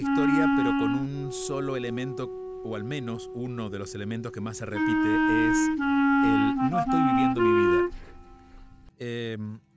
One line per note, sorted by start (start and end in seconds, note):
0.00 1.05 C#4
1.05 4.73 F#4
4.73 5.77 D#4
5.77 6.55 C#4
6.55 6.68 C4
6.71 6.84 A#3
6.85 7.36 C4
7.36 7.88 F4